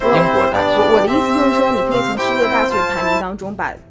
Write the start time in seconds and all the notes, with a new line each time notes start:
0.00 C4 E4 G4 C5
0.51 B3 D4 D5
1.07 C4 E5
1.91 F5
2.15 E4 G4 C5 G5
2.42 C4 E4
2.69 F4 A5
2.95 E4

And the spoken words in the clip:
英国大学。我我的意思就是说，你可以从世界大学排名当中把。